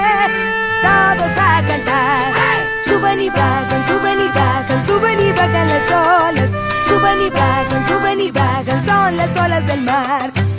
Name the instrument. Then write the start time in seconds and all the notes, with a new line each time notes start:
oboe
0.02 A4
1.22 G#4
1.62 A4
3.26 G4
4.89 A4
6.51 D5
7.29 C5
7.70 G4